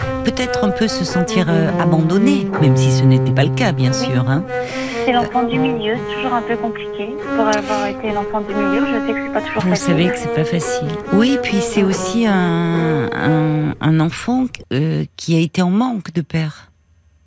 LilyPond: \new Staff \with { instrumentName = "double bass" } { \time 4/4 \tempo 4 = 141 c'4 b4 c'8 b8 a8 g8 | f4 g4 c2~ | c4 c'4. b8 c'8 ais8 | gis8 ais8 dis4 gis2~ |
gis4 cis'4 c'4 gis4 | cis'2 dis'4 cis'8 b8 | ais4 b8 gis8 cis'8 b8 ais8 gis8 | fis4 gis4 ais4 b4 | }